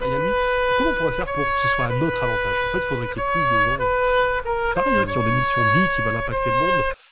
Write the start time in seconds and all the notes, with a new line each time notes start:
0.00 B4
1.25 C#5
1.88 B4
3.16 C#5
3.79 B4
4.44 A#4
4.75 C5
5.06 C#5
6.31 C5